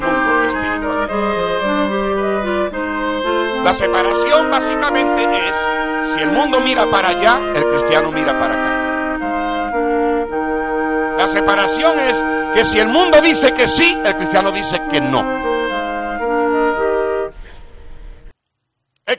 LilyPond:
<<
  \new Staff \with { instrumentName = "flute" } { \time 4/4 \tempo 4 = 111 c''4. d''8 dis''4 d''8 c''16 d''16 | dis''8 d''8 c''2 d''4 | dis''4 f''4 g''2~ | g''4 f''8 dis''8 d''4 dis''4~ |
dis''4 f''2 g''4~ | g''1~ | g''1~ | g''4 f''4. dis''4. | }
  \new Staff \with { instrumentName = "oboe" } { \time 4/4 g'4 gis'8 ais'8 c''2 | b'4 c''2~ c''8 ais'8~ | ais'8 a'8 ais'2. | c''2 ais'8 gis'8 g'4~ |
g'4 c''4 ais'2~ | ais'1~ | ais'1 | c''2 ais'2 | }
  \new Staff \with { instrumentName = "clarinet" } { \time 4/4 dis'2 gis'4 d'8 g'8~ | g'8 f'8 dis'4 f'8 c'8 f'4 | dis'4 f'4 dis'2~ | dis'4 f'2 dis'4~ |
dis'2 d'4 dis'4~ | dis'1~ | dis'1~ | dis'2 d'4 g'4 | }
  \new Staff \with { instrumentName = "bassoon" } { \time 4/4 c'8 ais8 gis4 g8 f8 g4~ | g4 gis4 a4 ais4 | c'4 d'4 dis'4. d'8 | c'8 ais8 gis4 ais4 c'4~ |
c'4 gis4 ais4 dis4~ | dis1~ | dis2 dis'4. d'8 | c'8 ais8 gis4 ais4 dis4 | }
>>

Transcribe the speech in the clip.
mundo espiritualmente. La separación básicamente es, si el mundo mira para allá, el cristiano mira para acá. La separación es que si el mundo dice que sí, el cristiano dice que no. El